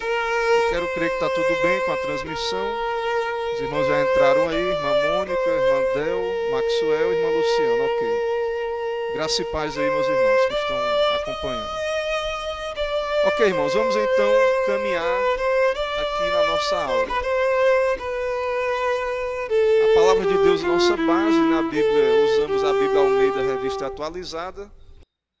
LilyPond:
\new Staff \with { instrumentName = "violin" } { \time 4/4 \tempo 4 = 80 ais'4 c''2 ais'4~ | ais'4 c''4 d''4 c''4 | ais'1~ | ais'4 c''4 d''4 dis''4~ |
dis''4 d''4 c''2 | b'8 c''8 d''4. c''16 b'16 c''4 | b'2 a'4 g'8 f'8 | e'4 a'4 g'2 | }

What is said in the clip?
Eu quero crer que está tudo bem com a transmissão. Os irmãos já entraram aí, irmã Mônica, irmã Del, Maxwell, irmã Luciana, ok. Graça e paz aí, meus irmãos que estão acompanhando. Ok, irmãos, vamos então caminhar aqui na nossa aula. A palavra de Deus é nossa base, na Bíblia, usamos a Bíblia Almeida Revista Atualizada.